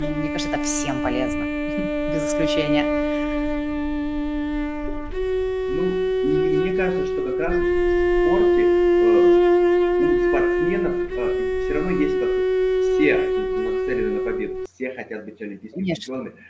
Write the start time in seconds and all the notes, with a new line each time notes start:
0.00 D4
5.12 F#4
7.48 F4
11.09 F#4